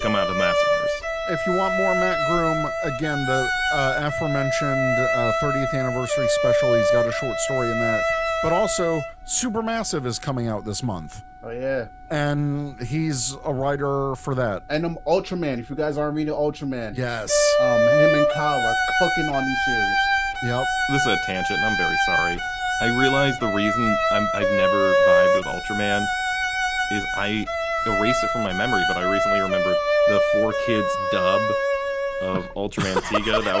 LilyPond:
\new Staff \with { instrumentName = "violin" } { \time 4/4 \tempo 4 = 59 d''4 e''2 fis''4 | e''2 d''4 e''4~ | e''4 fis''2.~ | fis''1~ |
fis''4 d''4 fis''4 g''4 | fis''4 g''4 fis''4 e''4 | cis''4 fis''2 e''4 | fis''8 e''8 d''4 cis''2 | }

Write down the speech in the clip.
come out of the Massiverse. If you want more Mat Groom, again, the uh, aforementioned uh, 30th anniversary special, he's got a short story in that. But also, Supermassive is coming out this month. Oh yeah. And he's a writer for that. And um Ultraman, if you guys aren't reading Ultraman, Yes. um him and Kyle are cooking on them series. Yep. This is a tangent, and I'm very sorry. I realize the reason I'm, I've never vibed with Ultraman is I erased it from my memory, but I recently remembered the four kids dub of Ultraman Tiga that